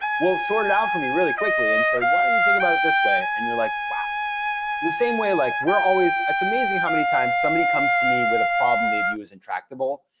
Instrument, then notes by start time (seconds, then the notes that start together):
trumpet
0.00 G#5
1.37 D#5
2.00 F5
2.60 G5
3.21 G#5
5.66 G5
6.86 F5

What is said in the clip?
will sort it out for me really quickly and say why don't you think about it this way? And you're like wow. The same way like we're always it's amazing how many times somebody comes to me with a problem they view as intractable